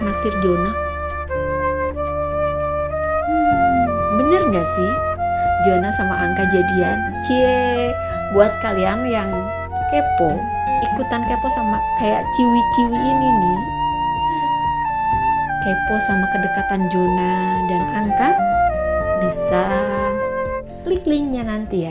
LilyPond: \new Staff \with { instrumentName = "flute" } { \time 4/4 \tempo 4 = 93 d''2 c''4 d''4~ | d''8 dis''8 f''4 d''4 dis''4 | f''4 g''2 gis''4 | e''2. fis''4 |
gis''4 a''2 ais''4 | a''4 ais''2 a''4 | g''2 a''2 | g''8 f''8 dis''4 d''8 c''4. | }